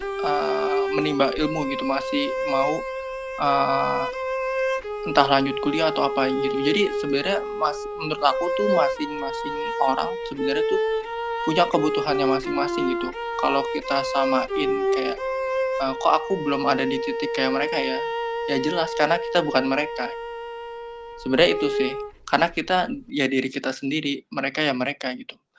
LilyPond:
\new Staff \with { instrumentName = "violin" } { \time 4/4 \tempo 4 = 87 g'2 c''2~ | c''4 b'4 c''4 gis'4~ | gis'1 | c''4 ais'2 a'4 |
ais'4 gis'8 g'8 f'4 ais'4 | c''4 g'4 c''4 ais'4~ | ais'1~ | ais'2. gis'4 | }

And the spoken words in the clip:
eee, menimba ilmu gitu, masih mau, eee, entah lanjut kuliah atau apa gitu. Jadi sebenarnya mas menurut aku tuh masing-masing orang sebenarnya tuh punya kebutuhannya masing-masing gitu. Kalau kita samain kayak, eee, kok aku belum ada di titik kayak mereka ya, ya jelas karena kita bukan mereka. Sebenarnya itu sih, karena kita ya diri kita sendiri, mereka ya mereka gitu.